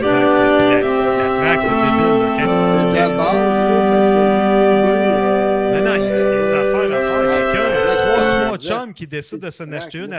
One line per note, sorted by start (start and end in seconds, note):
0.00 0.83 B3
0.00 0.83 D4
0.00 1.62 G4
0.00 0.81 D5
0.81 1.64 C4
0.81 3.26 C4
0.81 2.43 E5
1.66 2.42 A3
1.66 3.28 A4
2.42 3.23 F3
2.42 6.91 D5
3.26 6.91 G3
3.26 6.11 B3
3.26 6.08 G4
6.08 7.73 G4
6.08 6.89 B4
6.90 7.72 C4
6.90 8.51 C5
6.90 7.72 E5
7.73 8.14 B3
7.73 8.51 A4
7.73 8.51 F#5
8.16 8.51 A3